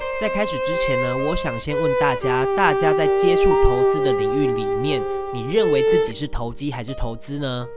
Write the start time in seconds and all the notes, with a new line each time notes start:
0.00 C5
1.69 B4
2.20 G4
5.54 A4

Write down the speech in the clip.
在开始之前呢，我想先问大家：大家在接触投资的领域里面，你认为自己是投机还是投资呢？